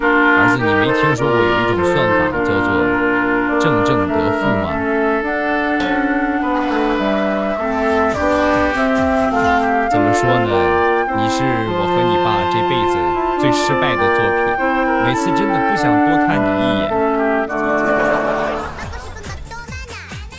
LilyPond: <<
  \new Staff \with { instrumentName = "flute" } { \time 4/4 \tempo 4 = 103 ais'4. c''8 d''4 c''4 | ais'2 d''4 e''4~ | e''4 fis''2. | e''2 d''4 e''4 |
f''2 g''2 | a''1 | g''2 a''8 g''8 fis''4 | e''2 d''2 | }
  \new Staff \with { instrumentName = "oboe" } { \time 4/4 f'4 g'8 a'8 ais'4 a'4 | f'2. ais'4 | a'2. b'4~ | b'4 a'4 g'2 |
f'8 g'8 a'4 d''4 c''4~ | c''2. d''4~ | d''4 c''8 ais'8 a'2 | b'4 a'8 g'8 fis'2 | }
  \new Staff \with { instrumentName = "clarinet" } { \time 4/4 d'4 dis'4 f'4. dis'8 | d'1 | cis'4 d'2.~ | d'4 c'4 d'4 c'4~ |
c'4 f'2 e'4 | f'1~ | f'4 e'2 d'4~ | d'4 cis'4 a2 | }
  \new Staff \with { instrumentName = "bassoon" } { \time 4/4 ais4 dis4 ais,4 f4 | ais,2 ais4 a8 g8 | a4 d'4 cis'4 b8 a8 | g4 a4 b4 c'4 |
a4 d'8 c'8 ais4 c'4 | f2 f'8 e'8 d'8 c'8 | ais4 c'4 cis'4 d'4 | g4 a4 d2 | }
>>